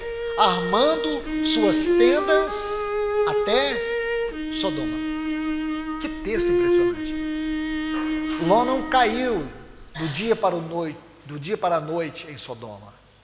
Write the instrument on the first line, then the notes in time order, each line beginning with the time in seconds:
viola
0.00 A#4
1.25 D#4
1.85 F4
2.15 G4
2.46 G#4
3.70 A#4
4.31 D#4
6.34 F4
6.93 D#4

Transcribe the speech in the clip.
armando suas tendas até Sodoma. Que texto impressionante. Ló não caiu do dia para o noite, do dia para a noite em Sodoma.